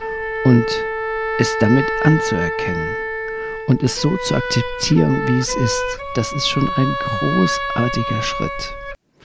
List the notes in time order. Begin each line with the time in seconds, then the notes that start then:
0.00 A4
3.96 B4
4.95 A4
5.47 B4
5.98 C#5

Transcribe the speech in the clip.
und es damit anzuerkennen und es so zu akzeptieren, wie es ist. Das ist schon ein großartiger Schritt.